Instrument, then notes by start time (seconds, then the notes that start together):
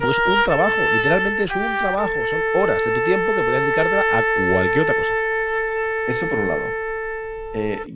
oboe
0.00 A#4
0.48 A4
1.48 G4
1.98 A4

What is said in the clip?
porque es un trabajo. Literalmente es un trabajo. Son horas de tu tiempo que podías dedicártela a cualquier otra cosa. Eso por un lado. Eh,